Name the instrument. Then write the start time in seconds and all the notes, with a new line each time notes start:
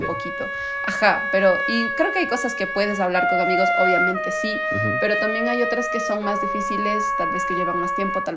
trumpet
0.00 C#5
3.13 F5
4.14 D#5
6.22 C#5